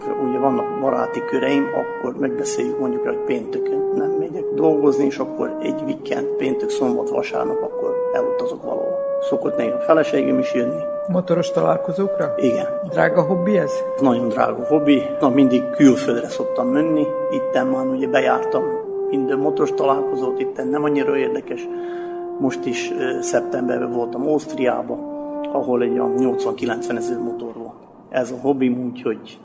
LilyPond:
\new Staff \with { instrumentName = "horn" } { \time 4/4 \tempo 4 = 70 gis'4 ais'4. gis'4. | g'4 gis'4 dis'4 gis'4~ | gis'8 a'8 b'4 cis''4 d''4~ | d''4 cis''4 d''4 c''4~ |
c''4 d''2 c''4~ | c''4 a'4 g'2 | a'4 f'2.~ | f'8 dis'8 d'4 g'4 f'4 | }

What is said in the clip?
Ugye vannak baráti köreim, akkor megbeszéljük mondjuk, hogy péntökön nem megyek dolgozni, és akkor egy weekend, péntek, szombat, vasárnap, akkor elutazok valahol. Szokott néha a feleségem is jönni. Motoros találkozókra? Igen. Drága hobbi ez? Nagyon drága hobbi. Na, mindig külföldre szoktam menni. Itten már ugye bejártam minden motoros találkozót, itten nem annyira érdekes most is szeptemberben voltam Ausztriába, ahol egy olyan 80-90 ezer motor volt. Ez a hobbi, úgyhogy...